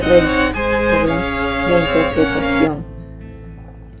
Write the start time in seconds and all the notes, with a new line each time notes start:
0.00 C4 D#4 D#5 F#5
0.24 C#5
0.53 G#3 G#4 C5 G#5
1.06 C#4 C#5 F5
1.85 C4
2.14 A#3 C#4 F#5
2.41 F5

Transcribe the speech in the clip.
rey, ¿verdad? La interpretación.